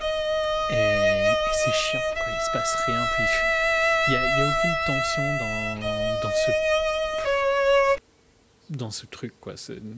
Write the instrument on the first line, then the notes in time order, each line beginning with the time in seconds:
violin
0.00 D#5
2.15 E5
5.81 D#5
7.25 C#5